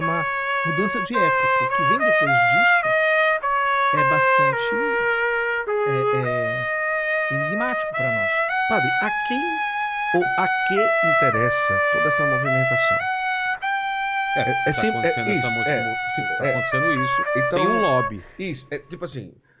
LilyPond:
\new Staff \with { instrumentName = "trumpet" } { \time 4/4 \tempo 4 = 106 cis''2 c''4 cis''8 dis''8 | f''4 dis''4 cis''4 c''4 | ais'2 gis'4 dis''4~ | dis''2 e''4 fis''4 |
gis''2 fis''4 e''4 | d''2 e''4 fis''4 | g''2 fis''2~ | fis''4 e''8 d''8 cis''8 d''8 cis''4 | }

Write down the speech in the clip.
uma mudança de época. O que vem depois disso é bastante é, é enigmático para nós. Padre, a quem ou a que interessa toda essa movimentação? É, é, é, tá acontecendo, é, isso, é, tipo, tá acontecendo isso. Então, tem um lobby. Isso, é tipo assim,